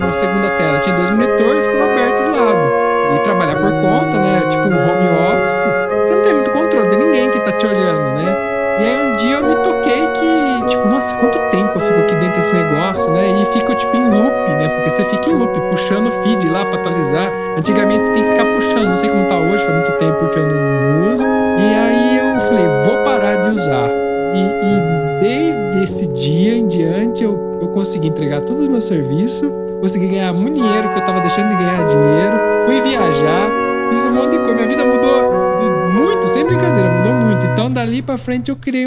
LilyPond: <<
  \new Staff \with { instrumentName = "trumpet" } { \time 4/4 \tempo 4 = 51 f''4 dis''4 cis''4 fis''4 | f''4 dis''2 e''4 | fis''4 dis''4 e''4 cis''4 | dis''4 cis''2 dis''4 |
f''4 dis''4 gis''4 fis''4 | f''2 fis''2~ | fis''2 cis''4 b'4 | cis''4 dis''4 cis''4 b'4 | }
  \new Staff \with { instrumentName = "horn" } { \time 4/4 cis''4 c''4 cis''4. c''8 | cis''4 c''2 cis''4~ | cis''4 b'2 cis''4~ | cis''8 b'4. ais'4 gis'4~ |
gis'2. c''4 | gis'2 a'2~ | a'2. gis'4~ | gis'8 fis'2.~ fis'8 | }
  \new Staff \with { instrumentName = "trombone" } { \time 4/4 gis'4. fis'8 f'4 fis'4 | gis'1 | fis'2 gis'4 fis'4~ | fis'2. dis'4 |
cis'2 dis'2 | cis'1~ | cis'2 fis'4 dis'4 | cis'4. b4 ais8 dis'4 | }
  \new Staff \with { instrumentName = "tuba" } { \time 4/4 cis'4 gis4 ais4 dis4 | f8 fis8 gis2 cis'4 | ais4 b8 ais8 gis4 ais4 | b4 fis2 c'4 |
cis'2 c'4 gis4 | cis'4 cis4 fis2~ | fis2. gis4 | ais4 b4 fis4 b,4 | }
>>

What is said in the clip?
na segunda tela. Tinha dois monitores e ficava aberto do lado. E trabalhar por conta, né? Tipo um home office. Você não tem muito controle, tem ninguém que tá te olhando, né? E aí um dia eu me toquei que, tipo, nossa, quanto tempo eu fico aqui dentro desse negócio, né? E fico, tipo, em loop, né? Porque você fica em loop, puxando o feed lá pra atualizar. Antigamente você tem que ficar puxando, não sei como tá hoje, faz muito tempo que eu não, não uso. E aí eu falei, vou parar de usar. E, e, desde esse dia em diante eu, eu consegui entregar todos os meus serviços, consegui ganhar muito dinheiro que eu tava deixando de ganhar dinheiro, fui viajar, fiz um monte de coisa. Minha vida mudou muito, sem brincadeira, mudou muito. Então dali para frente eu criei